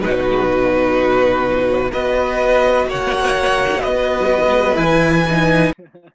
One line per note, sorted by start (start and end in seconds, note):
0.00 1.91 B2
0.00 1.90 D#4
0.00 1.91 F#4
0.00 1.91 B4
1.90 2.86 B3
1.90 4.75 F#4
1.90 2.87 B4
1.90 2.88 D#5
2.86 3.81 A#3
2.86 3.81 C#5
2.86 3.82 F#5
3.81 4.77 B3
3.81 5.71 B4
3.81 4.76 D#5
4.75 5.72 E3
4.75 5.22 E4
4.75 5.72 G#5
5.30 5.73 D#4